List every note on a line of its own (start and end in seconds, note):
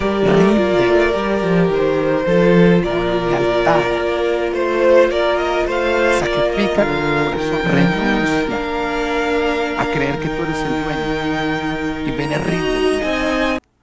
0.00 0.27 G3
0.00 0.55 G4
0.00 2.26 A#4
0.00 1.69 D5
0.27 0.55 A3
0.55 0.86 A#3
0.55 1.12 F4
0.86 1.15 A3
1.12 1.43 G3
1.12 2.25 G4
1.43 1.68 F3
1.68 2.25 D#3
1.68 2.83 C5
2.26 2.82 F3
2.26 7.66 F4
2.26 2.82 A4
2.82 3.96 A#2
2.82 4.53 A#4
2.82 4.52 D5
3.97 4.52 A#3
4.52 5.09 A3
4.52 5.10 C5
4.52 5.11 C5
5.09 5.65 A#3
5.09 5.66 A#4
5.09 5.37 D5
5.37 5.65 D#5
5.66 6.21 A3
5.66 6.23 C5
5.66 6.22 F5
6.21 6.75 A#3
6.21 12.46 A#4
6.21 6.50 D5
6.52 6.78 D#5
6.75 7.32 D3
6.75 7.34 F5
7.36 7.64 D#3
7.36 8.49 G5
7.64 7.92 F3
7.64 7.78 D#4
7.78 7.88 D4
7.88 8.21 G3
7.88 8.45 D#4
8.21 8.47 D#3
8.47 10.16 A#3
8.47 10.17 D4
8.47 10.19 F5
10.16 12.42 D#3
10.16 12.44 D#4
10.16 12.17 G5
12.17 13.01 A#5
12.45 13.01 D#4
12.45 13.02 F#4
12.45 13.58 D#5
13.01 13.58 C4
13.01 13.58 D#4
13.01 13.58 G#5